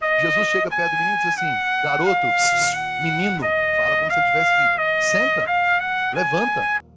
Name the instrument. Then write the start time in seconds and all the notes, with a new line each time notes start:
trumpet
0.01 D#5
0.70 G#5
1.37 F#5
2.05 F5
2.72 F#5
3.41 D#5
4.09 F5
4.78 D#5
5.46 F5
5.80 F#5
6.15 G#5